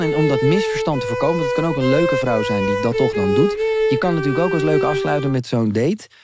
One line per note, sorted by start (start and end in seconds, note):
0.00 0.90 A4
0.91 1.79 B4
1.79 2.24 C5
2.24 2.91 B4
2.92 3.13 A4
3.13 3.57 G#4
3.57 4.02 A4
4.04 5.38 G4